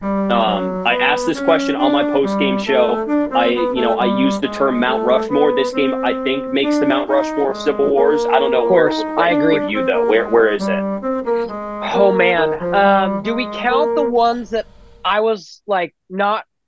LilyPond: \new Staff \with { instrumentName = "bassoon" } { \time 4/4 \tempo 4 = 136 g4 fis4 b4 cis'4 | d'4 g4 a4 d'8 c'8 | b8 a8 g4 gis4 a4 | b4 c'2 d'4 |
dis'4 gis4 ais2 | dis'4 d'4 c'8 ais8 gis4 | g4 c'8 ais8 gis4 ais4 | dis8 f8 g4 gis4 ais4 | }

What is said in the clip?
but um, I asked this question on my post game show. I, you know, I use the term Mount Rushmore. This game, I think, makes the Mount Rushmore Civil Wars. I don't know where it would rank I agree. for you, though. Where where is it? Oh man, um, do we count the ones that I was like not